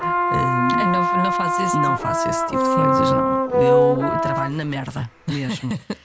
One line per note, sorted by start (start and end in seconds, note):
0.00 2.00 F4
2.00 2.50 E4
2.50 3.49 C4
3.49 3.99 B3
4.00 4.50 E4